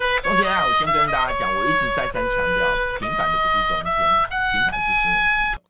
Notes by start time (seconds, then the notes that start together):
0.00 B4
0.23 C#5
0.43 D#5
0.86 E5
1.07 D#5
1.27 C#5
2.14 B4
3.01 D#5
3.84 E5
4.30 F#5
4.72 G#5